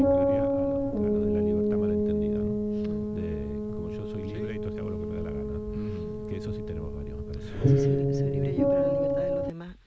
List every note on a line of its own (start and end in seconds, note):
0.00 0.93 C#4
0.93 7.60 G#3
7.63 8.57 C#3
8.57 9.50 C#4